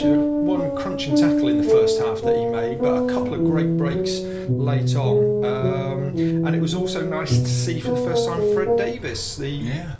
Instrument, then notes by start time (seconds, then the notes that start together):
tuba
0.00 D4
0.54 C#4
1.09 D4
1.65 A3
2.22 A#3
2.79 B3
3.35 E3
3.92 F#3
4.47 B2
5.03 G#3
5.60 F#3
6.13 E3
6.71 F#3
7.29 B2
7.84 B3
8.11 A#3
8.35 G#3
8.65 A#3